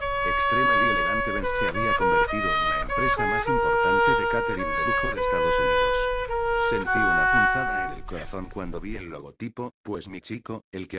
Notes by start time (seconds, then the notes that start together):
0.00 C#5
1.42 B4
1.74 C#5
1.99 A#4
2.27 D#5
2.88 C#5
3.17 G#4
3.45 A#4
4.57 C#5
5.16 B4
6.28 A#4
6.85 F#4